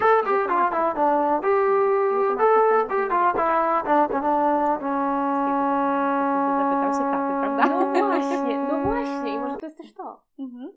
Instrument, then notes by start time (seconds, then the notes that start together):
trombone
0.00 A4
0.25 G4
0.48 F4
0.71 E4
0.95 D4
1.42 G4
2.38 A4
2.89 G4
3.10 F4
3.36 E4
3.85 D4
4.11 C#4
4.21 D4
4.79 C#4